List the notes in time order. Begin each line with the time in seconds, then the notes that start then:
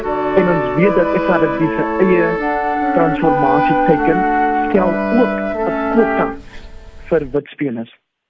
0.00 D3 F#4 A4 D5
0.81 G#3 E4 B4
1.59 A3 A4 C#5
2.37 D4 F#5
2.80 C#4
3.18 B3 B4 G5
3.94 A3 F#4 F#5
4.74 G3 B4 E5
5.52 A3 A4
5.58 C#4
5.96 G4